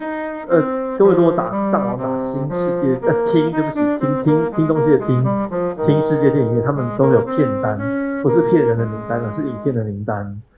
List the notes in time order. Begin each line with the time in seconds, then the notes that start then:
0.00 D#4
0.49 C4
1.02 F3
1.50 G3
1.96 C3
2.49 F3
3.01 A#3
3.51 D#4
3.75 D4
3.99 C4
4.26 A#3
4.51 G#3
4.73 A#3
4.99 G#3
5.23 G3
5.50 F3
5.75 D#3
6.74 G#3
7.00 A#3
7.25 C4
7.77 C#4
8.26 A#3
8.76 G#3